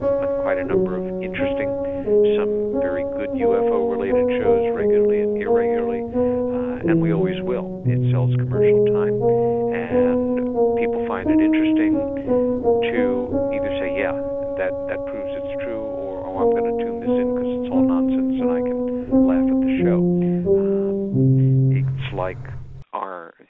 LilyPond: \new Staff \with { instrumentName = "tuba" } { \time 4/4 \tempo 4 = 88 cis'4 fis4 cis'4 gis4 | cis'4 ais4 b8 ais8 gis4 | ais4 b4 e8 fis4 b,8~ | b,8 gis4 ais4 b4 ais8~ |
ais8 dis'4 cis'8 b8 ais8 b8 cis'8~ | cis'1 | ais4 b4 c'4 b4 | c'4 f4 g4 c4 | }